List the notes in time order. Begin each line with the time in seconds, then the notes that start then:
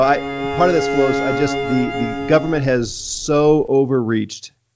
0.00 C#3 C#4 G#4 F5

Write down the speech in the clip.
I part of this flows. I just the the government has so overreached